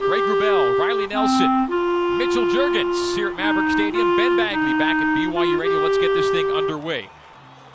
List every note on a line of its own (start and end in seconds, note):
0.00 1.09 G4
1.12 1.67 C4
1.67 3.36 F4
3.38 3.91 D#4
3.91 4.47 F4
4.50 5.33 D#4
5.33 5.61 F4
5.61 6.73 G4